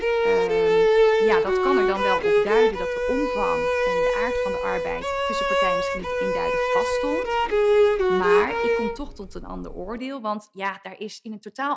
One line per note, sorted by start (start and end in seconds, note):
0.00 0.49 A#4
0.49 1.46 A4
1.46 1.95 F#4
1.96 2.20 B4
2.22 2.46 G#4
2.48 2.73 A4
2.74 5.01 B4
5.01 5.99 C#5
6.03 7.24 B4
7.24 7.49 A#4
7.50 7.99 G#4
7.99 8.22 F#4
8.22 8.47 G#4
8.47 8.96 A#4